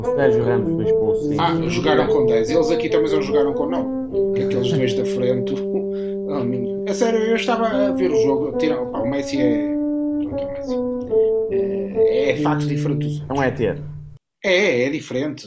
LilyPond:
\new Staff \with { instrumentName = "tuba" } { \time 4/4 \tempo 4 = 146 b8 a8 g8 e8 a4 d8 e8 | f8 g8 a4 ais4 a8 g8 | a8 b8 c'4 g2~ | g1~ |
g2~ g8. c'4 a16~ | a8. b4 cis'4 d'4~ d'16~ | d'4 cis'4 b4 a4 | g4 a4 d2 | }